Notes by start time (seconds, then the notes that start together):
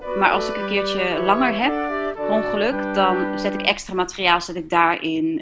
0.00 B3 F#4 B4 D5
0.28 A3
0.54 G3 G4
1.08 E3 C#5 E5
1.61 D4 A4 D5 F#5
1.88 G4 E5
2.14 D3 F#4 A4 D5
2.65 G3 D4 G4 B4